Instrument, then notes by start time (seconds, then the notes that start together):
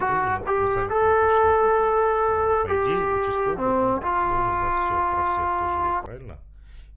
trombone
0.00 F#4
0.46 G4
0.89 A4
2.67 G4
3.57 C4
4.02 F4